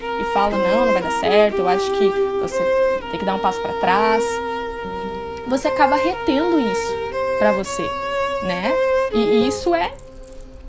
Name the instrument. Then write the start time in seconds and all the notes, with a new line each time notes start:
violin
0.00 A#4
0.51 C5
1.00 A#4
1.24 G#4
1.50 G4
2.50 C5
3.00 A#4
5.62 C5
6.12 A#4
7.12 C5
7.65 C#5
8.62 C5
9.10 G#4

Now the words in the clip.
e fala, não, não vai dar certo, eu acho que você tem que dar um passo para trás, você acaba retendo isso para você, né? E, isso é,